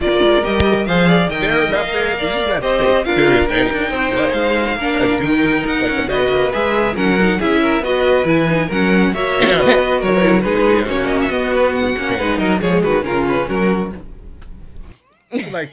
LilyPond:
<<
  \new Staff \with { instrumentName = "violin" } { \time 4/4 \tempo 4 = 138 d''4 dis''4 f''4 g''4 | f''2 dis''4 f''4 | g''2 f''2 | g''4 fis''4 dis''4 e''4 |
fis''4 e''4 dis''4 gis''4 | fis''4 e''4 dis''4 cis''4 | b'4 cis''8 dis''16 e''16 dis''8 b'8 fis''4~ | fis''8 dis''8 cis''8 b'8 ais'8 b'8 ais'4 | }
  \new Staff \with { instrumentName = "violin" } { \time 4/4 ais'2 c''8 d''8 dis''4~ | dis''4 d''4 c''4 ais'4~ | ais'4 c''2 ais'4~ | ais'2 b'2 |
ais'4 gis'8 ais'8 b'2 | ais'4 cis''4 b'4 ais'4 | gis'4 fis'2. | b'8 ais'8 gis'8 fis'8 f'4 fis'4 | }
  \new Staff \with { instrumentName = "viola" } { \time 4/4 f'4 g'4 gis'4 ais'4~ | ais'2 g'4 f'4 | dis'2. d'4 | dis'2 fis'4 gis'4 |
cis'8 dis'8 e'4 fis'4 e'8 dis'8 | cis'4 fis'2~ fis'8 e'8 | dis'4 cis'4 b4. cis'8 | dis'4 gis4 cis'2 | }
  \new Staff \with { instrumentName = "cello" } { \time 4/4 ais8 gis8 g4 f4 dis4 | ais2 c'4 d'4 | dis'8 d'8 c'8 ais8 gis4 ais4 | dis4 dis'8 cis'8 b8 ais8 gis4 |
fis4 cis'4 b4 e4 | fis4 ais4 b4 fis4 | gis4 ais4 b4. ais8 | gis8 fis8 f8 dis8 cis4 fis4 | }
>>